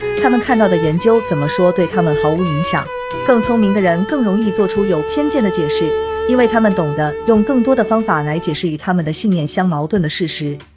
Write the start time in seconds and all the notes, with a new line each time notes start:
0.00 G#4
0.46 A4
0.97 B4
1.90 A4
2.38 C#5
2.85 B4
3.79 A4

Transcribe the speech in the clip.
他们看到的研究怎么说对他们毫无影响。更聪明的人更容易做出有偏见的解释，因为他们懂得用更多的方法来解释与他们的信念相矛盾的事实。